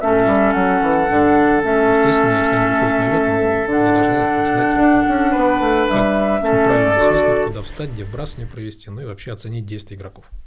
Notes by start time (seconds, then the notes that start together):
0.00 A3 C#4 A4 E5
0.26 G3
0.52 F#3 F#5
0.81 E3
1.08 D3 D4
1.62 A3 C#4 E5
3.66 D3 D4 F#5
4.75 D4
5.08 C#4
5.31 B3 B4
5.59 A3
5.87 G3 E5
6.40 A3 C#4 A4
6.68 D5
6.96 D3 F#4